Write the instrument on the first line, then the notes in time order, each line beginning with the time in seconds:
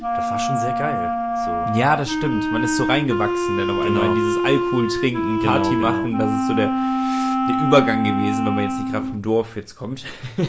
clarinet
0.00 A#3
2.05 D#4
3.07 F4
5.11 E4
6.09 C4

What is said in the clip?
Das war schon sehr geil. So. Ja, das stimmt. Man ist so reingewachsen, denn auf einmal Genau. in dieses Alkohol trinken, Genau, Party genau. machen, das ist so der, der Übergang gewesen, wenn man jetzt nicht gerade vom Dorf jetzt kommt.